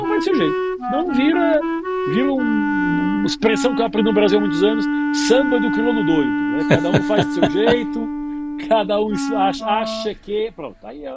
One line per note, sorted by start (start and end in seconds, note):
0.00 0.26 E4
0.27 0.78 F#4
0.78 1.03 B3
1.04 1.30 C#4
1.30 1.56 D4
1.58 1.81 E4
1.81 2.33 F#4
2.34 3.37 D4
3.38 3.89 C#4
3.91 9.07 D4
9.07 9.57 C#4
9.57 10.09 A3